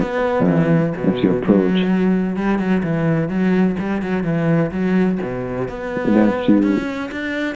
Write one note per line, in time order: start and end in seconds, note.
0.00 0.46 B3
0.46 0.93 E3
0.96 1.43 B2
1.43 2.36 F#3
2.36 2.58 G3
2.58 2.82 F#3
2.83 3.28 E3
3.28 3.76 F#3
3.79 4.02 G3
4.02 4.23 F#3
4.23 4.70 E3
4.71 5.18 F#3
5.21 5.68 B2
5.68 6.62 B3
6.62 7.10 C#4
7.11 7.55 D4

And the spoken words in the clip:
at, um, as you approach. And as you,